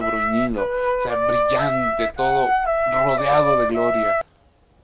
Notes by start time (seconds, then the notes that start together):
0.00 E5
0.56 B4
1.08 D5
1.58 E5
2.16 F#5
2.66 E5
3.17 D5
3.73 E5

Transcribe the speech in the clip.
bruñido, o sea, brillante, todo rodeado de gloria.